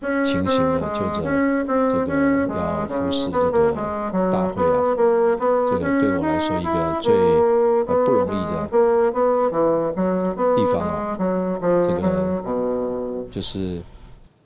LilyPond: \new Staff \with { instrumentName = "bassoon" } { \time 4/4 \tempo 4 = 145 cis'4 c'4 gis4 cis'4 | c'4 cis'4 gis4 cis4 | b8 ais8 gis4 fis4 b4 | ais4 b4 cis'4 dis'4 |
e'4 ais2 b4 | gis4 ais4 b4 e4 | fis4 b4 gis4 fis4 | f4 fis4 b,2 | }